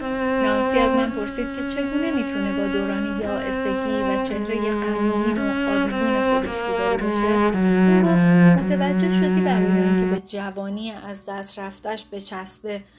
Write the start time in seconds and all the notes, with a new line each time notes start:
0.00 C4
1.07 C#4
3.25 C4
4.30 G#3
5.36 C#4
5.90 C4
6.45 A#3
6.99 G#3
7.52 F#3
8.04 F3
8.60 F#3